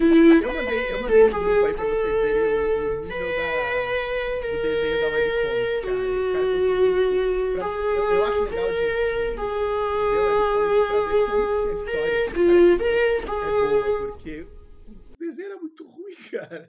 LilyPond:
\new Staff \with { instrumentName = "viola" } { \time 4/4 \tempo 4 = 136 e'4 b'4. a'8 gis'4 | a'2. b'4~ | b'2 ais'2~ | ais'4~ ais'16 fis'2~ fis'8.~ |
fis'4~ fis'16 gis'2 ais'8.~ | ais'4~ ais'16 gis'2~ gis'8.~ | gis'2. ais'4 | f'4 ais'4 gis'2 | }